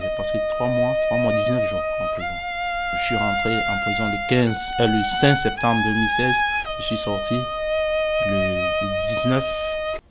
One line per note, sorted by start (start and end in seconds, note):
0.00 2.19 D#5
2.19 4.41 F5
4.46 5.57 F#5
5.57 6.65 G#5
6.65 9.98 D#5